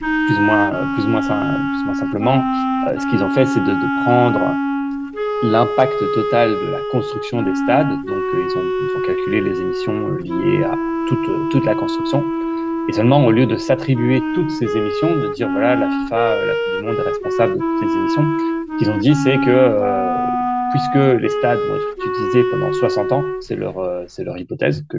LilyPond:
\new Staff \with { instrumentName = "clarinet" } { \time 4/4 \tempo 4 = 82 dis'4 cis'2 c'4 | cis'2. gis'4~ | gis'2 cis'4 fis'4~ | fis'2 e'2~ |
e'2. dis'4 | gis'4 cis'4 ais'4 gis'8 fis'8 | e'4. dis'8 cis'4 b4~ | b4 gis'4 fis'2 | }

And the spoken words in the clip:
plus, ou moins, plus, ou moins, plus ou moins simplement, ce qu'ils ont fait, c'est de, prendre l'impact total de la construction des stades. Donc, ils, ont, ils ont calculé les émissions liées à toute, toute la construction. Et seulement, au lieu de s'attribuer toutes ces émissions, de dire, voilà, la FIFA, la Coupe du Monde est responsable de toutes ces émissions, ce qu'ils ont dit, c'est que puisque les stades vont être utilisés pendant 60 ans, c'est leur, euh, leur hypothèse, que